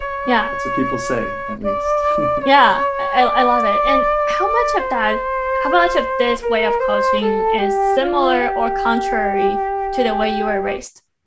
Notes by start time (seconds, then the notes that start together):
0.00 C#5
1.63 D5
2.41 C#5
3.19 D5
4.78 C5
6.41 A#4
6.79 C5
7.21 A4
7.58 G4
8.00 F4
8.39 G4